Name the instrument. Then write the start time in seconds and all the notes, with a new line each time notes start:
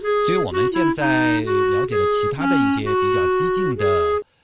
clarinet
0.00 G#4
0.51 F#4
0.71 E4
0.97 D#4
1.43 F#4
1.88 G#4
2.35 C#4
2.83 F#4
3.75 G#4